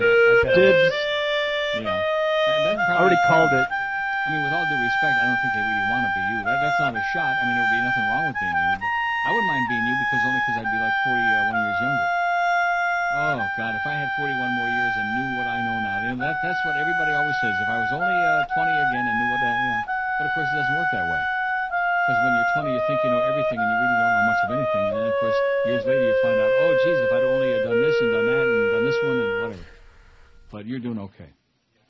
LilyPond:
\new Staff \with { instrumentName = "clarinet" } { \time 4/4 \tempo 4 = 65 ais'8 c''8 d''4 dis''4 f''4 | g''2. f''8 g''8~ | g''4 gis''16 g''16 ais''4 gis''4 g''8~ | g''8 f''2 g''4.~ |
g''4. fis''2 f''8 | fis''8 gis''4 fis''2 f''8~ | f''8 dis''4 f''4 dis''8 cis''4 | c''2 ais'2 | }